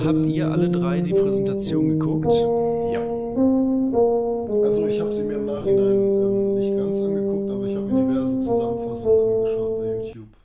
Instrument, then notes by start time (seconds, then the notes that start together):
tuba
0.00 D#3
0.54 F3
1.09 G3
1.66 D#3
2.24 A#3
3.35 C4
3.93 A#3
4.47 G#3
5.64 G3
7.90 C4
8.46 A#3
9.03 A3